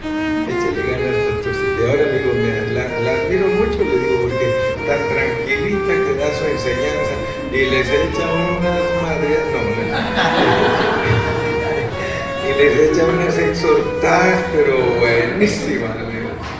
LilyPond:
\new Staff \with { instrumentName = "violin" } { \time 4/4 \tempo 4 = 126 dis'4 f'8 g'8 gis'4 g'4 | gis'2 ais'4 gis'4 | ais'4 c''4 ais'4. gis'8 | g'4 c''2. |
cis''8 c''8 cis''4 c''4 ais'4~ | ais'4 b'2 ais'4~ | ais'4 cis''2 fis'4 | gis'8 ais'8 b'2 ais'4 | }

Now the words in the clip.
Échele ganas, pastorcita. Y ahora le digo, la, la, admiro mucho, le digo, porque tan tranquilita que da su enseñanza y les echa unas madres, no, unas y les echa unas exhortadas, pero buenísimas,